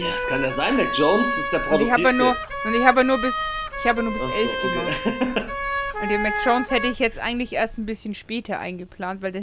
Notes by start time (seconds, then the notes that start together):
0.00 B4
0.48 C#5
1.96 D#5
2.49 C#5
2.96 D#5
3.71 C#5
3.95 C5
5.47 C#5
5.93 G#4
6.68 C#5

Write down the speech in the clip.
Ja, das kann ja sein. Mac Jones ist der und ich habe produktivste. nur und ich habe nur bis ich habe nur bis Ach so, 11 okay. gemacht. Und den Mac Jones hätte ich jetzt eigentlich erst ein bisschen später eingeplant, weil den